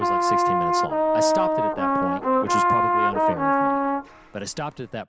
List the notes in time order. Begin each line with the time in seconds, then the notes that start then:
0.00 F4
0.89 D#4
1.76 C#4
2.23 C4
2.46 F4
3.14 D#4
3.36 C#4